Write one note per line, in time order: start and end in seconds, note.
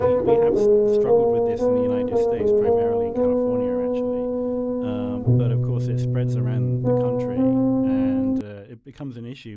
0.00 0.22 B3
0.26 0.53 A#3
0.54 1.06 G#3
1.06 1.58 A#3
1.58 2.11 B3
2.11 2.38 A#3
2.38 2.64 G#3
2.64 3.14 A#3
3.14 5.25 B3
5.26 6.83 B2
6.83 7.36 B3
7.36 8.41 C4